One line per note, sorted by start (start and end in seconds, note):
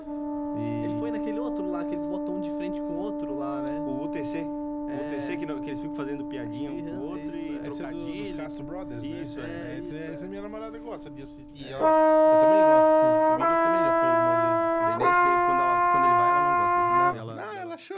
0.00 11.79 D4
11.81 13.40 D#4
13.40 15.00 E4
15.02 17.14 F4